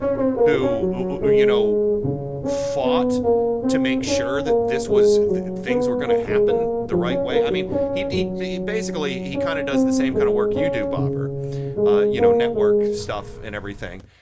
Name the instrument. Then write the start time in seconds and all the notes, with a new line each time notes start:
tuba
0.01 C#4
0.17 C4
0.36 A#3
0.61 C#4
0.80 F#3
1.21 G#3
2.03 C#3
2.43 C#4
2.83 B3
3.23 A#3
3.62 C4
4.07 C#4
4.46 A#3
4.88 G#3
5.27 F#3
5.67 B3
6.06 A#3
6.28 G#3
6.48 A#3
6.91 F3
7.09 C#4
7.32 A#3
7.49 F#3
7.71 C#4
8.12 F#3
9.33 C#4
9.71 C4
10.14 G#3
10.55 C#4
10.95 C#3
11.76 G#3
12.19 A#3
12.54 G#3